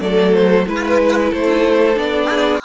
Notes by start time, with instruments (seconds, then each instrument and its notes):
0.00 cello F#3, viola A3, violin A4 D5
0.33 violin C5
0.66 cello G#3, viola E4, violin B4
1.29 cello A3, violin A4 C5
1.94 cello B3, viola D4, violin D5
2.29 violin G#4